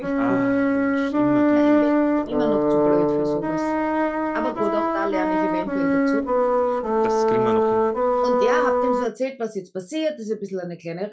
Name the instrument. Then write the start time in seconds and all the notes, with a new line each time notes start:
bassoon
0.00 C#4
1.11 D4
2.30 D3
3.40 D#4
4.54 E4
5.10 D#4
5.66 C#4
6.25 B3
6.82 A3
7.93 B3